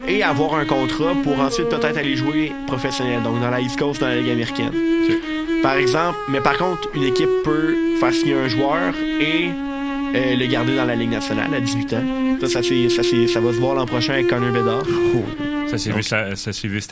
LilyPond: \new Staff \with { instrumentName = "viola" } { \time 4/4 \tempo 4 = 121 c'8 cis'8 dis'4 cis'8 c'8 ais4 | dis'4 cis'2. | dis'4 cis'8 e'4 dis'8 e'8 fis'8 | gis'2 fis'4 e'4~ |
e'4 dis'8 cis'8 dis'4 cis'4~ | cis'4 dis'4 cis'2 | c'4 f'2. | dis'8 f'8 g'4 f'8. dis'16 d'4 | }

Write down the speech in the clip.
et avoir un contrat pour ensuite peut-être aller jouer professionnel, donc dans la East Coast, dans la Ligue américaine. Par exemple, mais par contre, une équipe peut faire signer un joueur et euh, le garder dans la Ligue nationale à 18 ans. Ça, ça, c'est- ça, c'est- ça va se voir l'an prochain avec Connor Bedard. Ça s'est vu, ça, vu cette